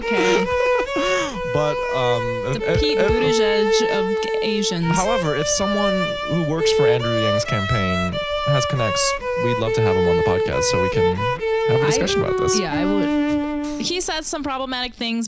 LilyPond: \new Staff \with { instrumentName = "violin" } { \time 4/4 \tempo 4 = 137 ais'4 b'4 cis''4 b'4~ | b'2 a'2~ | a'2. ais'8 c''8 | d''2. a'4 |
d''4 e''4. d''4. | cis''4 b'4 a'2 | b'4 a'8 b'8 a'4. g'8 | fis'4 d'2. | }